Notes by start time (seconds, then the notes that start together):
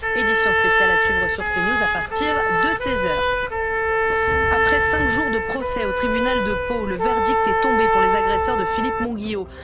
0.02 A4
1.38 G#4
2.10 A4
2.79 B4
3.50 A4
5.60 B4
6.98 A4